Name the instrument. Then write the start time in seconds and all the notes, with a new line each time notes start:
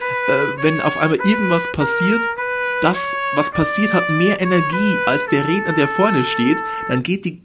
trumpet
0.00 B4
0.57 C#5
1.18 B4
1.79 A#4
2.37 B4
2.93 C#5
3.53 D5
4.43 C#5
4.72 B4
5.27 A4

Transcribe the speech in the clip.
äh, wenn auf einmal irgendwas passiert, das, was passiert, hat mehr Energie als der Redner, der vorne steht, dann geht die